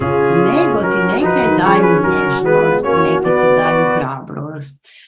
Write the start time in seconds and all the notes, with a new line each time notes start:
0.00 C#3 C#4 F4 G#4
0.80 F#3 F#4 A#4
1.21 F3 D#4 B4
1.41 D#3
1.63 F3 C#4 G#4 C#5
1.82 B4
2.02 F#3 F#4 A#4
2.44 G#3 B3 B4
2.60 F4
2.82 A#3 C#4 F#4 C#5
3.23 B3 D5
3.63 F#4 B4